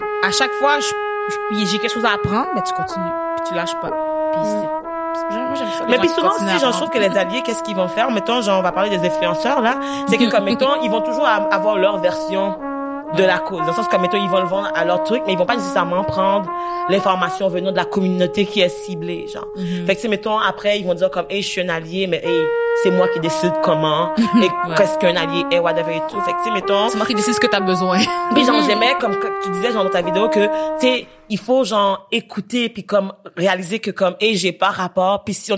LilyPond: \new Staff \with { instrumentName = "trombone" } { \time 4/4 \tempo 4 = 62 gis'2~ gis'8 fis'8 e'4 | dis'4 e'2.~ | e'4 dis'4 cis'4 dis'4~ | dis'4 cis'8 dis'8 f'4 dis'4 |
cis'8 dis'8 f'8 fis'8 gis'2~ | gis'2. ais'4 | dis'4 f'8 dis'8 cis'8 dis'8 f'8 g'8 | gis'8 fis'8 f'4 g'4 dis'4 | }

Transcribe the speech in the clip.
à chaque fois, je- je- j'ai quelque chose à apprendre, ben tu continues. Puis tu lâches pas. Puis c'est... Moi, j'aime ça. les Mais puis souvent aussi, j'en trouve que les alliés, qu'est-ce qu'ils vont faire? Mettons, genre, on va parler des influenceurs, là. C'est que, comme, mettons, ils vont toujours avoir leur version de la cause. Dans le sens, comme, mettons, ils vont le vendre à leur truc, mais ils vont pas nécessairement prendre l'information venant de la communauté qui est ciblée, genre. Mm-hmm. Fait que, sais, mettons, après, ils vont dire comme, hey, je suis un allié, mais hey, c'est moi qui décide comment, et Ouais. qu'est-ce qu'un allié est, whatever et tout. Fait que, tu mettons, C'est moi qui décide ce que t'as besoin. puis genre j'aimais comme que tu disais genre dans ta vidéo que tu sais il faut genre écouter puis comme réaliser que comme hey j'ai pas rapport puis si on